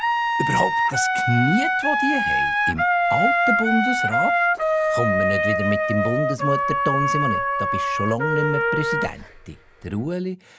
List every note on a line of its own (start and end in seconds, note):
0.00 0.91 A#5
0.92 1.82 F#5
1.82 2.73 G#5
2.77 3.64 F5
3.64 4.10 F#5
4.11 4.56 F5
4.59 6.38 D#5
6.38 8.19 C#5
8.19 9.10 A#4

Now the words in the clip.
Überhaupt das Kniet, das die haben, im alten Bundesrat, kommen wir nicht wieder mit dem Bundesmutterton, Simone. Da bist du schon lange nicht mehr Präsidentin. Der Ueli,